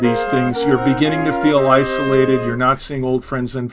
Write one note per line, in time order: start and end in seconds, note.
0.00 0.26 A#3
0.00 0.51 G#4
0.00 0.52 C5
0.00 0.50 F5
0.26 0.51 G#3
0.50 0.74 A#3
0.50 0.77 C#4
0.50 1.02 A#4
0.50 1.01 F#5
0.74 1.00 C4
0.74 1.03 D#4
1.02 1.54 C#4
1.02 1.53 F4
1.02 1.28 G#4
1.02 1.54 F5
1.29 1.54 A#4
1.53 2.05 C4
1.53 2.05 G4
1.53 2.58 C5
1.53 2.56 D#5
2.05 2.56 G#3
2.05 2.58 G#4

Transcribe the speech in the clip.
these things, you're beginning to feel isolated, you're not seeing old friends and